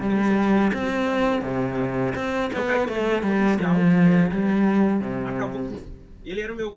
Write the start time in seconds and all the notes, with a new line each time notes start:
0.00 G3
0.73 C4
1.42 C3
2.15 C4
2.53 B3
2.88 A3
3.22 G3
3.59 F3
4.31 G3
5.00 C3